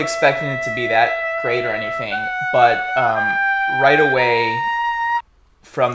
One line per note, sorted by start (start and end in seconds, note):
0.00 2.07 E5
2.10 3.13 F#5
3.14 4.17 G5
4.17 5.20 A#5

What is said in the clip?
expecting it to be that great or anything but um, right away from